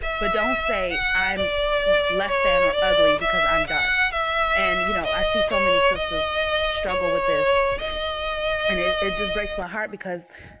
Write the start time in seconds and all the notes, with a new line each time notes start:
0.02 E5
0.89 F#5
1.36 D5
2.28 C#5
2.73 D5
3.20 E5
3.67 F#5
4.11 E5
5.04 D#5
5.50 C#5
5.95 D#5
6.88 C#5
7.78 D#5